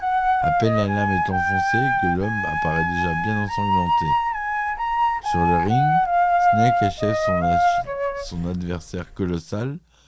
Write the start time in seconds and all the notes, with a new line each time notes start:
0.00 F#5
0.43 F5
0.63 D#5
0.87 G#5
1.31 G5
2.21 G#5
3.47 A#5
4.33 G#5
4.76 A#5
5.23 G#5
5.67 F#5
6.05 F5
6.97 D#5
7.41 F5
7.85 C#5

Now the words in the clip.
À peine la lame est enfoncée que l'homme apparaît déjà bien ensanglanté. Sur le ring, Snake achève son, son adversaire colossal